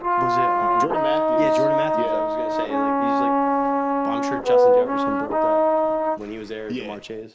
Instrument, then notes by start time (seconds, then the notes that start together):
trombone
0.00 F4
0.93 D#4
2.68 C#4
4.42 B3
4.85 C#4
5.31 D#4